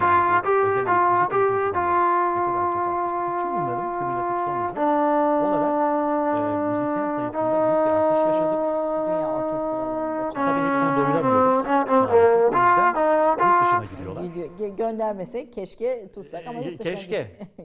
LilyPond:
\new Staff \with { instrumentName = "trombone" } { \time 4/4 \tempo 4 = 139 f'4 g'4 f'4 g'4 | f'1~ | f'2. d'4~ | d'1~ |
d'4 dis'2.~ | dis'1 | cis'2 c'4 cis'8 c'8 | ais4 f'4 dis'4 f'4 | }